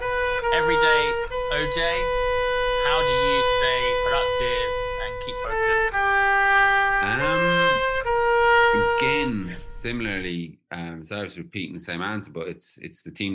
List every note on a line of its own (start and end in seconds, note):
0.00 0.42 B4
0.42 1.26 A#4
1.30 5.49 B4
5.49 5.91 A4
5.92 7.18 G4
7.19 8.04 C5
8.05 9.31 A#4